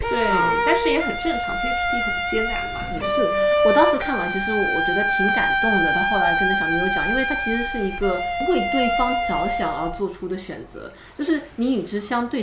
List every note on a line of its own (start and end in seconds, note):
0.01 1.00 A#4
1.00 3.00 F5
3.00 4.00 D5
4.00 8.00 G5
8.01 10.00 F5